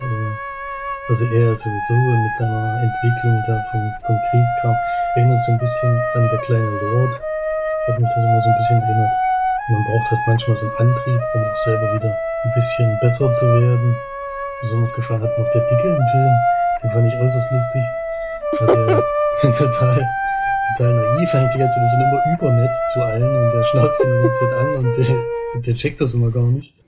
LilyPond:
\new Staff \with { instrumentName = "flute" } { \time 4/4 \tempo 4 = 75 cis''2 gis''4 fis''4~ | fis''4 f''2 dis''4 | cis''4 dis''4 f''4 fis''4 | gis''4 cis''4 dis''4 e''4~ |
e''8 d''8 cis''2 d''4 | f''4 e''2 d''4~ | d''4 g''4 d''8 e''8 f''4 | e''4 d''4 c''4 ais'4 | }